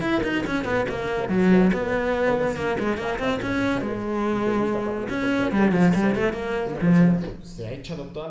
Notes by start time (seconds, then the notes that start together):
0.00 E4
0.23 D#4
0.46 C#4
0.64 B3
0.89 A#3
1.28 F#3
1.73 B3
2.56 A#3
2.79 G#3
2.97 A#3
3.18 C4
3.42 C#4
3.81 G#3
5.09 C#4
5.51 G3
5.71 F3
5.94 G3
6.15 A3
6.32 A#3
6.81 F3